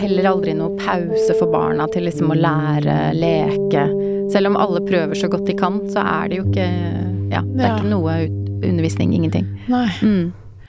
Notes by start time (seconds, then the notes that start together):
0.00 G3
1.07 A3
2.12 D3
3.20 G3
6.42 G2